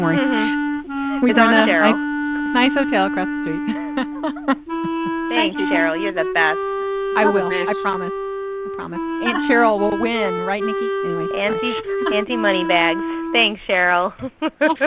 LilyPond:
\new Staff \with { instrumentName = "clarinet" } { \time 4/4 \tempo 4 = 142 d'2 cis'4 d'4~ | d'1~ | d'2. e'4~ | e'4 d'4 e'8 fis'8 g'4~ |
g'1~ | g'4 e'4 d'4 e'4 | a'4 g'2 a'4 | g'4 e'2. | }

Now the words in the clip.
worry. Mhm. We'd It's on a nice, nice hotel across the street. Thanks, you. Cheryl. You're the best. I You're will. I promise. I promise. Aunt Cheryl will win, right, Nikki? Anyway. Anti anti money bags. Thanks, Cheryl.